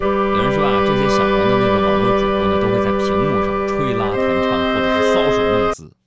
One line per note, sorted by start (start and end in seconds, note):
0.00 4.12 G3
0.00 4.93 G4
0.00 4.11 B4
0.00 4.11 D5
4.11 5.73 C4
4.11 5.73 C5
4.11 5.73 D#5
4.94 5.73 G#4